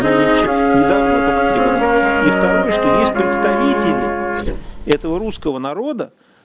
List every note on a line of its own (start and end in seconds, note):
0.00 0.44 C4
0.00 0.44 D#4
0.00 1.81 G#4
0.00 0.46 D#5
0.44 0.88 C#4
0.44 2.68 C#4
0.44 2.24 F5
0.89 1.33 C#3
1.35 1.56 C#4
1.56 1.78 C4
1.79 2.01 A#3
1.79 2.68 A#4
2.02 2.23 G#3
2.23 2.68 F#3
2.23 3.14 D#5
2.68 3.11 G#3
2.68 3.13 C4
2.68 3.12 G#4
3.11 4.44 C#3
3.11 4.46 G#3
3.11 4.47 F4
3.11 4.47 C#5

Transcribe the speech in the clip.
не, не, недавно, а только три года назад. И второе, что есть представители этого русского народа,